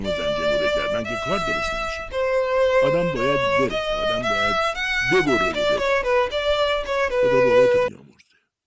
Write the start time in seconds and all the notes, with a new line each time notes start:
0.04 D5
1.04 E5
2.11 C5
3.15 C#5
3.70 D#5
4.22 E5
4.74 F#5
5.26 E5
5.54 D5
5.78 C#5
6.03 B4
6.31 D5
6.86 C#5
7.10 B4